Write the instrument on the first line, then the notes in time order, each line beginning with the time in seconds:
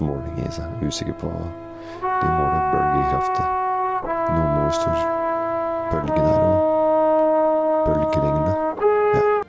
trombone
0.00 E4
2.01 F#4
4.05 E4
6.06 D#4
8.80 G#4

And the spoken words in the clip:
måling i seg. Usikker på De bølger kraftig. Noe med hvor stor bølgen er, og bølgelengde. Ja,